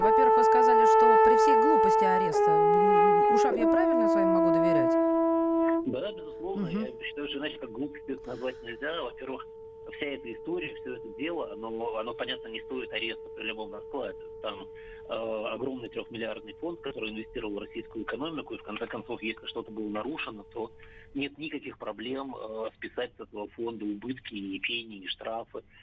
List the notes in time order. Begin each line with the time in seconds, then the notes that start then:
0.00 A4
2.33 G#4
3.57 E4
5.86 A4